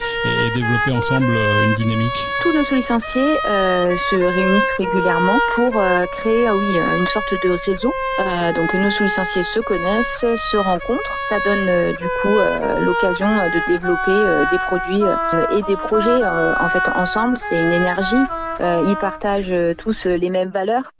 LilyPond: \new Staff \with { instrumentName = "oboe" } { \time 4/4 \tempo 4 = 100 ais'4 gis'8 ais'8 c''4 cis''4~ | cis''4 dis''4. cis''8 c''4 | ais'4. c''8 cis''2~ | cis''4 c''4 gis'2 |
cis''4 dis''4 cis''2 | b'4 ais'4 gis'4 fis'4~ | fis'4 e'4 dis'8 e'8 fis'4~ | fis'4 gis'4 fis'8 e'8 dis'4 | }